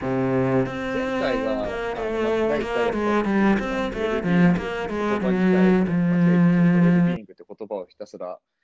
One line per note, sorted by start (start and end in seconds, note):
0.01 0.66 C3
0.66 1.64 C4
1.64 1.96 A#3
1.96 2.61 A3
2.61 2.93 A#3
2.93 3.24 G#3
3.24 3.57 G3
3.59 3.91 C4
3.93 4.23 A3
4.23 4.55 F3
4.56 4.89 A#3
4.89 5.20 G#3
5.20 5.85 F#3
5.87 7.17 F3